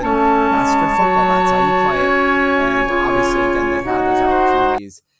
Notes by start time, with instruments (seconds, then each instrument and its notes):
0.00 bassoon A3, clarinet C#4, oboe C#5, flute A5
0.50 bassoon G#3
0.97 bassoon F#3, clarinet F#4
1.91 bassoon C#4, flute G#5
2.86 bassoon C#3, clarinet F4
3.84 bassoon D#4, clarinet F#4, flute F#5
4.29 oboe C5